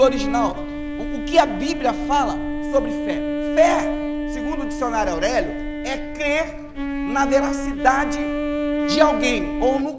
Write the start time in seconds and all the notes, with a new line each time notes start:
0.00 C#4
0.54 D4
6.74 C#4
7.77 D4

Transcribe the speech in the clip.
original? O, o que a Bíblia fala sobre fé? Fé, segundo o dicionário Aurélio, é crer na veracidade de alguém ou no